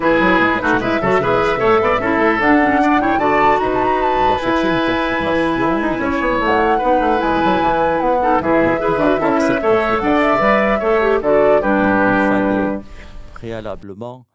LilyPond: <<
  \new Staff \with { instrumentName = "flute" } { \time 4/4 \tempo 4 = 150 b'2 e''2~ | e''2 fis''4. g''8 | a''4 ais''16 a''16 ais''8 a''4 gis''4~ | gis''1 |
fis''2 gis''2 | fis''4 e''2.~ | e''4 fis''8 e''2~ e''8 | d''4 b'2. | }
  \new Staff \with { instrumentName = "oboe" } { \time 4/4 gis'4. fis'8 b'8 a'8 b'4 | cis''8 d''8 a'2 d''8 cis''8 | d''4 b'2.~ | b'2. cis''4~ |
cis''4 b'2.~ | b'8 a'8 gis'4 b'4 a'8 b'8 | cis''4 d''2 cis''4 | a'4 g'2. | }
  \new Staff \with { instrumentName = "clarinet" } { \time 4/4 e'4. dis'8 e'8 fis'8 gis'4 | a'4 e'4 d'8 cis'8 d'8 e'8 | fis'2. e'4~ | e'1~ |
e'4 dis'4 e'2~ | e'8 dis'8 e'4 gis'8 fis'8 e'4 | a'2 b'4 a'8 g'8 | fis'4 d'2. | }
  \new Staff \with { instrumentName = "bassoon" } { \time 4/4 e8 fis8 gis8 a8 gis8 fis8 e4 | a8 b8 cis'8 a8 d'2 | d4 dis'2 e'4~ | e'4 e4 e'8 dis'8 cis'8 b8 |
a4 b8 a8 gis8 fis8 e4 | b4 e4 e'8 d'8 cis'4 | a4 d'4 g4 a4 | d4 g2. | }
>>